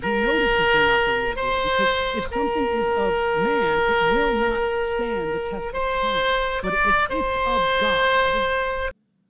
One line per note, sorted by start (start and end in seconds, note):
0.02 1.35 A#4
1.35 2.27 C5
2.31 5.73 A#4
5.73 6.63 C5
6.63 7.08 D5
7.09 8.91 C5